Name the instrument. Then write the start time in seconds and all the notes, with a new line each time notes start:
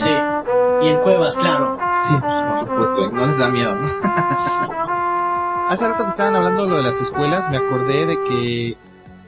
trombone
0.00 D4
0.45 B3
1.33 C4
1.79 F4
2.21 D4
2.66 C4
3.14 G4
4.02 F4
4.70 E4
4.87 F4
5.79 E4
6.18 A4
6.67 G4
7.14 F#4
7.55 G4